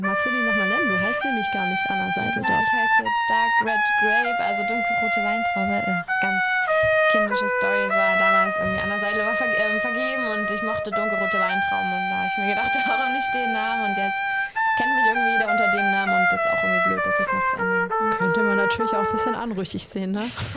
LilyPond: \new Staff \with { instrumentName = "trumpet" } { \time 4/4 \tempo 4 = 99 d''2 g''2 | a''4 ais''4 gis''4 f''4~ | f''2 fis''4 dis''4 | b'4 e''4 dis''2~ |
dis''2 e''4 g''4~ | g''1 | a''4 g''8 f''8 g''8 f''8 e''4 | d''8 c''8 ais'8 a'8 ais'4 a'4 | }